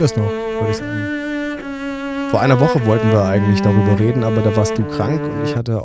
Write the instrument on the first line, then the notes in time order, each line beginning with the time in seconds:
cello
0.00 A3
0.79 D4
1.60 C#4
2.38 B3
2.78 A3
3.18 G3
3.99 A3
4.79 D3